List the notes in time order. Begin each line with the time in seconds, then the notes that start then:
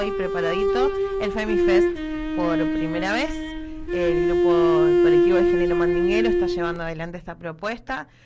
0.00 G4
1.46 F4
1.94 D#4
3.87 F4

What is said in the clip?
ahí preparadito, el Femifest por primera vez. El grupo, el colectivo de género mandinguero está llevando adelante esta propuesta